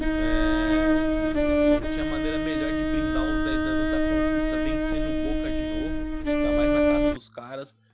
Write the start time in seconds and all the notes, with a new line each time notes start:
0.00 D#4
1.34 D4
1.82 D#4
6.25 D4